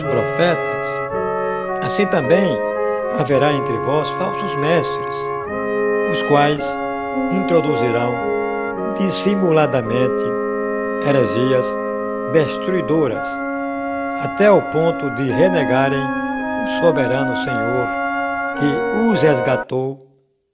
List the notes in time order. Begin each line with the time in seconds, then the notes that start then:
0.00 C#3 G#4 C#5 E5
1.10 F#3 A4 D#5
1.67 F#4
2.20 G#3 D#4 C5
2.74 G#4
3.02 F#4
3.29 C#3 F4 G#4 C#5
5.46 G#3 C4 D#5
6.55 C#4 F5
7.12 C4
7.63 A#3 A#4
8.20 G#3
8.73 F#3 D#5
9.82 G#3 C4 G#4
13.10 C#4 F5
15.28 C4 D#4 G#5
15.83 C#4
16.38 D#4
16.93 F#5
17.45 C#4 F5
18.54 A#3 A#4 F#5
19.10 D#4 C5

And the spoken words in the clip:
profetas, assim também haverá entre vós falsos mestres, os quais introduzirão dissimuladamente heresias destruidoras, até o ponto de renegarem o soberano Senhor que os resgatou,